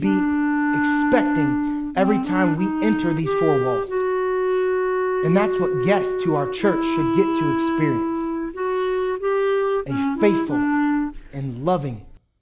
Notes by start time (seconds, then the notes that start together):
0.00 D4
1.93 C4
2.24 D4
2.55 D#4
3.23 G4
3.87 F#4
6.59 E4
8.53 F#4
9.19 G4
9.85 C#4
10.16 E4
10.46 D4